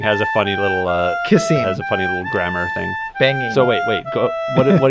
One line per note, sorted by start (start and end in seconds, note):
0.00 0.43 A5
0.43 0.86 G5
0.86 1.30 F5
1.32 1.77 E5
1.79 2.22 G5
2.22 3.12 A5
3.13 3.56 G5
3.56 4.01 F5
4.04 4.90 E5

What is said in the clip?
has a funny little uh, kissing, has a funny little grammar thing. banging. So wait, wait, go. What are- what